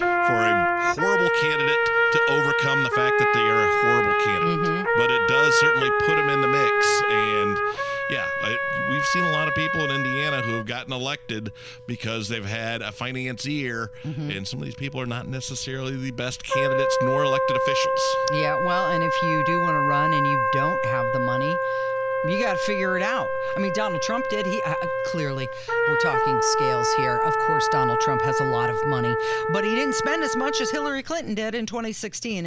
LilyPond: \new Staff \with { instrumentName = "trumpet" } { \time 4/4 \tempo 4 = 62 f'4 ais'2 gis'4~ | gis'4 ais'4 gis'2 | cis''2. b'4~ | b'1~ |
b'4 c''2.~ | c''1~ | c''2~ c''8 ais'8 a'4~ | a'1 | }